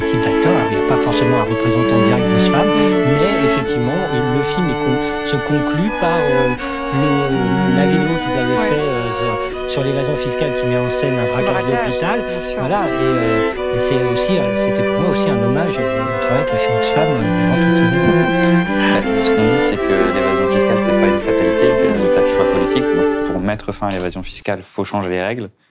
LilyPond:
<<
  \new Staff \with { instrumentName = "violin" } { \time 4/4 \tempo 4 = 82 a'4. b'8 cis''4 d''4 | e''4 fis''2. | gis''4 fis''2.~ | fis''4 dis''2.~ |
dis''4. e''4 d''4.~ | d''4. e''4 f''4 g''8~ | g''2 f''4 e''4 | d''4 c''4 b'4 a'4 | }
  \new Staff \with { instrumentName = "violin" } { \time 4/4 e'4 fis'8 gis'8 a'2~ | a'1 | b'4 cis''4 ais'4 b'4 | cis''4 b'2.~ |
b'4. g'8 a'8 b'4.~ | b'4. c''2 b'8~ | b'8 c''4 b'8 a'4 g'8 c''8~ | c''8 b'8 a'4 g'2 | }
  \new Staff \with { instrumentName = "viola" } { \time 4/4 cis'4 d'4 e'4 d'4~ | d'8 cis'8 d'2.~ | d'4 cis'2 dis'4 | fis'1~ |
fis'4. e'4 fis'4 g'8~ | g'2~ g'8 a'4 d'8 | e'8 f'8 e'8 d'8 c'8 d'8 e'16 f'16 g'8~ | g'8 f'8 e'8 d'16 c'16 d'2 | }
  \new Staff \with { instrumentName = "cello" } { \time 4/4 a2~ a8 g8 fis8 d8 | a4 d2 d'4 | b4 ais4 fis4 b4 | ais4 b2.~ |
b4. c'4 b4 g8~ | g4. c'8 b8 a4 f8~ | f8 e8 f8 g8 a8 b8 c'4 | g4 a4 b8 c'8 d'4 | }
>>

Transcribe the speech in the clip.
type d'acteurs. Alors il n'y a pas forcément un représentant direct d'Osfam, mmh. mais effectivement le film se conclut par euh, le, la vidéo qu'ils avaient fait sur, l'évasion fiscale qui met en scène un braquage, d'hôpital. Voilà, et, et c'est aussi, c'était pour moi aussi un hommage au travail qu'a fait Oxfam durant toutes ces années. Bah, ce qu'on dit, c'est que l'évasion fiscale, c'est pas une fatalité, c'est le résultat de choix politiques. Donc, pour mettre fin à l'évasion fiscale, il faut changer les règles.